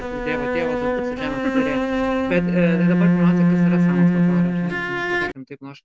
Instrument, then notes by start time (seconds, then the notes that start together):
cello
0.00 B3
1.17 C4
2.34 F3
4.70 F4